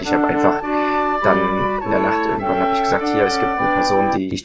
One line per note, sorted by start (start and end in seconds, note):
0.00 0.59 D4
0.00 0.31 D4
0.00 0.62 A4
0.00 0.58 F#5
0.31 0.60 D3
0.58 1.21 D4
0.58 1.20 F#4
0.58 1.80 D5
0.58 1.18 A5
1.20 1.81 G3
1.20 1.49 G4
1.20 1.79 B5
1.52 1.81 F#4
1.80 2.39 A3
1.80 2.39 E4
1.80 2.38 C#5
1.80 2.39 A5
2.38 2.99 C#4
2.38 3.58 A4
2.38 2.97 E5
2.38 3.00 G5
2.99 3.27 D4
2.99 4.18 D5
2.99 3.58 F#5
3.27 3.55 C#4
3.55 4.15 B3
3.55 3.88 D4
3.55 4.18 G5
3.91 4.18 E4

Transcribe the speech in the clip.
Ich habe einfach dann in der Nacht irgendwann habe ich gesagt, hier, es gibt eine Person, die ich